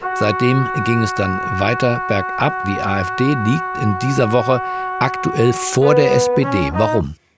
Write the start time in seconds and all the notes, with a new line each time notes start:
0.01 F#4
5.81 B3
6.41 C#4
6.74 D#4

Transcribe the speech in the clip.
Seitdem ging es dann weiter bergab. Die AfD liegt in dieser Woche aktuell vor der SPD. Warum?